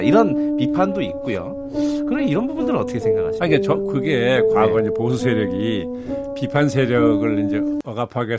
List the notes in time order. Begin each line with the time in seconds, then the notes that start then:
0.00 D4
0.85 C#4
1.74 D4
2.15 C#4
2.58 B3
3.00 A3
3.46 G3
4.34 A3
5.19 B3
6.08 C#4
6.95 D4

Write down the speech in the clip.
이런 비판도 있고요. 그럼 이런 부분들은 어떻게 생각하십니까? 아니, 그러니까 저 그게 과거 네. 이제 보수 세력이 비판 세력을 이제 억압하게